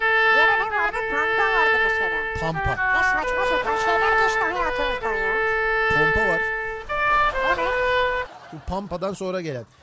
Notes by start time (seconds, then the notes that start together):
0.00 A4
0.70 G#4
0.91 A4
2.53 G4
2.76 F#4
3.22 B4
3.65 A4
4.54 B4
5.01 A4
6.88 D5
7.33 C5
7.56 B4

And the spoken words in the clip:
Bir ara ne vardı? Pampa vardı mesela. pampa. Ne saçma sapan şeyler geçti hayatımızdan ya. Pompa var. O ne? Bu pampadan sonra gelen.